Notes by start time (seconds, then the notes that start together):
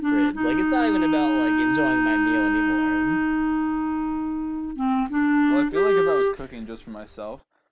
0.00 D4
0.33 D#4
4.76 C4
5.09 D4
5.71 G4